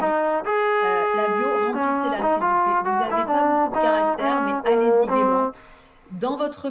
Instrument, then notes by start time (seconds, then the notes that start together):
trombone
0.00 D#4
0.44 G#4
1.74 C#4
2.22 D#4
2.41 F4
2.85 F#4
3.10 E4
3.26 D4
3.74 D#4
4.19 C#4
4.63 A#3
5.08 C4